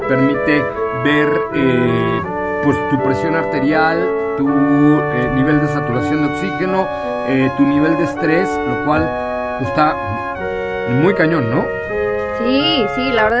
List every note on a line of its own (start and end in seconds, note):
0.00 0.74 G#3
0.00 2.23 E4
0.00 0.75 B4
0.00 0.33 E5
0.33 0.70 D5
0.74 1.49 A3
0.74 1.48 A4
0.74 1.48 C#5
1.48 2.22 E3
1.48 2.23 G4
1.48 1.86 B4
1.86 2.23 C#5
2.22 2.96 F#3
2.22 3.68 D4
2.22 2.98 A4
2.22 2.98 D5
2.97 3.71 G3
2.97 3.71 B4
2.97 4.45 E5
3.68 4.44 A3
3.68 4.42 C#4
3.68 6.65 A4
4.44 5.92 D3
4.44 7.39 F#4
4.44 5.92 D5
5.92 6.68 D4
5.92 6.66 F#5
6.65 7.02 C#4
6.65 7.39 D5
6.65 8.14 G#5
7.02 7.39 B3
7.39 7.79 C#4
7.39 8.13 F4
7.39 8.15 C#5
7.79 8.90 D4
8.15 9.63 F#4
8.15 8.87 A4
8.15 8.89 F#5
8.87 9.63 B3
8.87 9.61 D#5
8.87 10.35 G#5
9.61 10.37 C#4
9.61 10.37 F4
9.61 11.84 C#5
10.35 11.85 F#3
10.35 11.87 A#4
10.35 11.09 F#5
11.11 12.58 D#5
11.87 12.59 G#3
11.87 13.30 G#4
11.87 12.60 C5
12.58 13.30 C#3
12.58 12.97 C#5
12.58 13.30 F5
12.99 13.30 C5